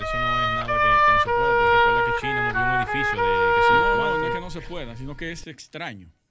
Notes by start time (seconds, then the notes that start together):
0.00 D#5
0.67 D5
1.26 A#4
2.22 G#4
2.53 F#4
2.87 G#4
3.16 A#4